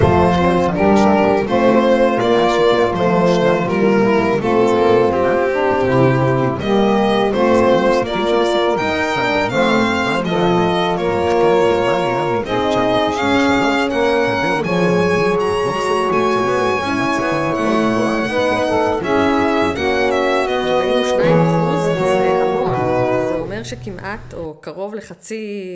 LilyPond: <<
  \new Staff \with { instrumentName = "violin" } { \time 4/4 \tempo 4 = 82 c''4 ais'4 c''4 d''4 | c''4 ais'4 a'4 g'4~ | g'4 dis''4 c''4 d''4 | g''4 f''4 dis''4 cis''4~ |
cis''4 dis''4 f''4 fis''4 | gis''4 ais''4 gis''2 | fis''2 e''4 fis''8 e''8 | dis''4 cis''2 b'4 | }
  \new Staff \with { instrumentName = "saxophone" } { \time 4/4 f'4 g'4 f'2~ | f'4. e'8 f'4. d'8 | e'4 g'4 f'4 ais'4~ | ais'4 c''4 a'4 ais'4~ |
ais'4 gis'2 ais'4 | cis''1~ | cis''4 b'8 a'8 gis'4 fis'4~ | fis'4 gis'4 fis'2 | }
  \new Staff \with { instrumentName = "horn" } { \time 4/4 a8 c'8 d'4 c'4 ais4 | a4 ais4 c'2~ | c'4 ais4 c'4 f'4 | dis'8 d'8 c'4 f'2~ |
f'4 dis'4 cis'2 | gis'4. fis'4. e'4~ | e'4 dis'4 e'4 cis'4 | b4. ais16 gis16 ais4 dis'4 | }
  \new Staff \with { instrumentName = "double bass" } { \time 4/4 f4 g4 a4 ais4 | f4 g4 a8 ais8 c'4 | c4 g4 a4 ais4 | dis'4 a4 f4 ais4~ |
ais4 c'4 cis'4 ais4 | f4 fis8 gis8 a8 b8 cis'8 b8 | a4 b4 cis'4 ais4 | b4 e4 fis4 b,4 | }
>>